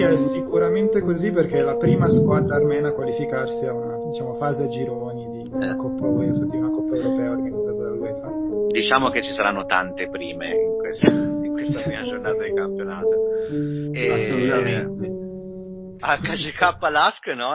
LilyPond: \new Staff \with { instrumentName = "tuba" } { \time 4/4 \tempo 4 = 120 c'4 a4 f4 ais4 | a8 g8 a4 ais2~ | ais2. c'4 | d'4 dis'4 c'4 gis4 |
cis'8 dis'8 gis4 cis'2~ | cis'4 a4 d'4. cis'8 | b8 a8 g4 a4 d4 | g8 fis8 g4 fis2 | }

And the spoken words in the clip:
è sicuramente così perché è la prima squadra armena a qualificarsi a una diciamo, fase a gironi di, di una eh. Coppa UEFA, di una Coppa Europea organizzata dall'UEFA. Diciamo che ci saranno tante prime in questa, in questa prima giornata di campionato. E... Assolutamente. HGK Lask, no?